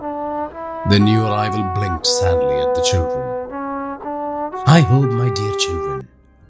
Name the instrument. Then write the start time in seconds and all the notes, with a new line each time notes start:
trombone
0.00 D4
0.50 E4
0.99 F#4
2.00 B3
3.49 C#4
4.03 D4
4.51 F#4
5.01 G4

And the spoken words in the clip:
The new arrival blinked sadly at the children. I hope, my dear children,